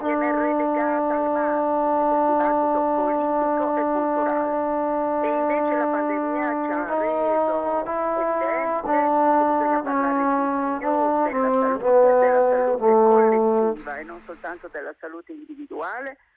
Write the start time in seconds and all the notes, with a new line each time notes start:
0.00 D4
6.88 D#4
7.85 E4
8.86 D4
9.84 C#4
10.81 D4
11.30 C4
11.80 B3
12.78 A3